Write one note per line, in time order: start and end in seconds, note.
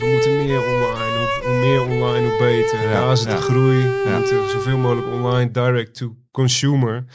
0.00 0.47 A4
0.48 0.95 B4
0.95 1.41 C#5
1.41 1.88 B4
1.89 3.26 A4
3.26 5.37 G4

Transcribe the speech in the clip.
we moeten meer online, hoe, hoe meer online, hoe beter. Ja, Daar zit ja. de groei. We Ja. moeten zoveel mogelijk online, direct to consumer.